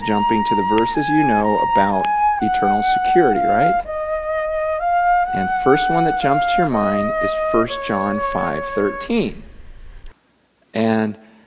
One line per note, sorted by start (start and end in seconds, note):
0.00 0.94 A#5
0.94 1.42 G#5
1.43 1.91 A#5
1.92 2.39 G#5
2.39 3.34 F#5
3.34 3.82 F5
3.84 4.79 D#5
4.79 5.25 F5
5.25 6.21 F#5
6.21 6.69 F5
6.70 7.66 D#5
7.67 9.11 C#5